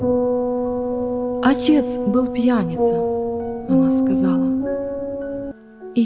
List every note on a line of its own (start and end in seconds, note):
0.00 2.76 B3
2.76 3.68 A#3
3.68 4.60 C4
4.60 5.51 C#4